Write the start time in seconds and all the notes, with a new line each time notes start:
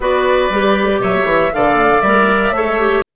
0.00 B3 F#4 B4 D5
0.49 G3 G4
1.01 F#3 C#5 E5
1.24 E3
1.52 D3 A4 D5 F5
2.01 G3 A#4 E5
2.51 A3 A4 C#5
2.79 G4